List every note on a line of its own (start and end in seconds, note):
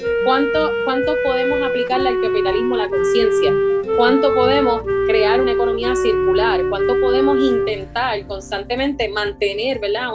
0.00 0.92 A#4
0.92 1.89 B4
1.90 2.87 F#4
2.89 3.84 G4
3.84 4.81 A4
4.84 5.80 G4
5.80 6.75 F#4
6.75 7.72 G4